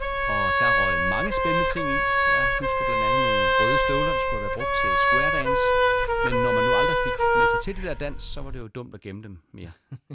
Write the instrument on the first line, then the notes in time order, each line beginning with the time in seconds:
oboe
0.00 C#5
1.30 C5
1.75 C#5
2.61 C5
4.59 C#5
5.44 B4
6.08 A#4
6.31 B4
7.18 A#4